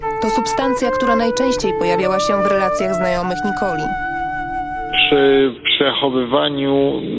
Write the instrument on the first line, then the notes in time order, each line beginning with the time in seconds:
flute
0.01 A4
0.59 B4
0.81 C5
1.19 B4
1.62 A4
2.01 D5
2.78 E5
3.22 F#5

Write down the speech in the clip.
To substancja, która najczęściej pojawiała się w relacjach znajomych Nikoli. Przy przechowywaniu